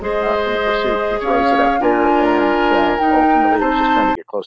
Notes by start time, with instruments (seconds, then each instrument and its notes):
0.00 bassoon G#3, clarinet G#4, oboe C5, flute D#5
1.20 bassoon C#4, oboe C#5, flute F5
1.79 bassoon D4, clarinet F4, oboe A#4, flute G#5
2.24 flute A#5
2.39 flute G#5
2.98 clarinet D#4, bassoon D#4, flute G5
3.59 bassoon C4, oboe C5, flute A5